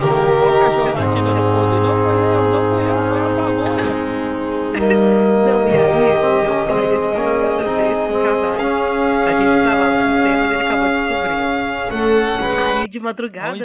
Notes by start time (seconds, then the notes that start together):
0.00 D#3 A#3 G4 A#4
0.49 D#4
0.97 G#2 C4 D#4 G#4
3.83 G#3
4.76 G3 A#3 D#5
5.72 D#3 G4
6.20 C4
6.44 C#4
6.67 G#3 C4 G#4
7.14 A#3 C#4
7.62 C4 D#4
8.08 G#3 C4
8.54 C#4 F5
11.90 A3 A4 F#5
12.39 G#3 B4